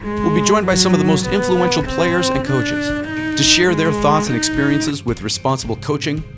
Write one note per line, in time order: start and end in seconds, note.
0.03 0.62 G#3
0.62 1.23 F#3
1.23 1.84 B3
1.85 2.45 C4
2.45 3.04 D4
3.04 3.65 D#4
3.66 4.26 G#3
4.26 4.88 D#4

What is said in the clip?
will be joined by some of the most influential players and coaches to share their thoughts and experiences with responsible coaching